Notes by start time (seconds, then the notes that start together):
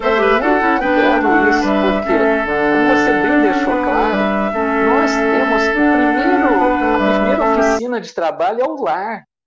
0.00 A3 A4 C5 E5
0.17 G4 B4
0.40 D4 F#4 A4 F#5
0.60 C#4 E4
0.79 B3 D4 B4 G5
1.21 A3 F#4 F#5
1.60 G3 B4 E5
2.03 A3 C#4 A4
2.44 D3 D4 F#5
3.27 D4
3.47 C#4
3.68 B3 B4
3.89 A3
4.10 G3 E5
4.52 A3 C#4 A4
5.72 D4 F#5
6.16 C#4
6.58 B3 B4
6.80 A3
6.97 G3 E5
7.38 A3 C#4 A4
7.56 G4